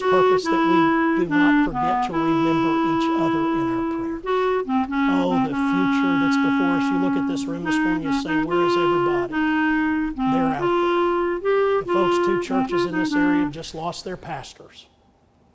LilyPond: \new Staff \with { instrumentName = "clarinet" } { \time 4/4 \tempo 4 = 142 fis'4 e'2 d'4 | b4 e'2.~ | e'2 fis'4 c'8 cis'8~ | cis'8 c'8 cis'2.~ |
cis'2 dis'4 cis'8 dis'8 | f'2 dis'2 | c'4 f'2 g'4 | f'4. c'8 f'8 dis'8 d'4 | }